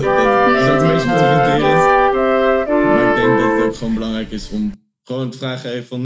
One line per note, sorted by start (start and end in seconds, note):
0.00 0.53 B3
0.00 1.06 G4
0.00 0.81 D5
0.00 0.24 G5
0.24 0.50 F5
0.51 1.05 C4
0.51 1.04 E5
0.82 1.57 C5
1.05 1.58 F3
1.05 1.60 A4
1.05 1.59 F5
1.57 2.11 B3
1.57 2.66 G4
1.57 2.10 D5
1.57 2.14 G5
2.12 2.65 C4
2.12 2.65 C5
2.12 2.65 E5
2.65 3.17 D4
2.65 3.19 F4
2.65 3.74 A4
2.65 3.18 D5
3.17 3.70 A3
3.17 3.72 E4
3.17 3.74 C5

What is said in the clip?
dat Nee, is ook een beetje confronterend. Maar ik denk dat het ook gewoon belangrijk is om gewoon te vragen even van